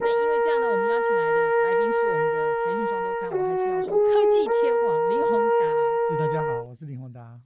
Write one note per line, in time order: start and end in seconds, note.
0.00 3.31 A#4
3.31 3.87 F#4
3.90 4.46 G#4
4.46 6.66 A#4